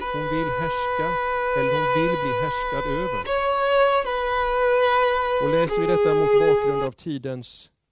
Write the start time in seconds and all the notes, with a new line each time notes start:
0.00 B4
3.26 C#5
4.05 B4
5.69 G#4